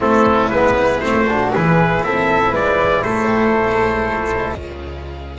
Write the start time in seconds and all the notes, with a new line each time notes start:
0.00 A3 C4 E4 A4
0.49 G#3 B3 B4
1.00 A3 C4 C5
1.28 D4 F#4
1.53 E3 E4 G#4 B4
2.03 C4 A4 E5
2.51 G#3 B4 D5
3.03 A3 A4 C5